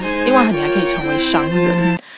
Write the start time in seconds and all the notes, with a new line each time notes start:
0.00 G#3 D#4 C5 G#5
0.49 A#3 F4 C#5 G5
1.01 C4 E4 C5
1.50 F3 F4 A5
1.78 E4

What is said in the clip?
另外，你还可以成为商人。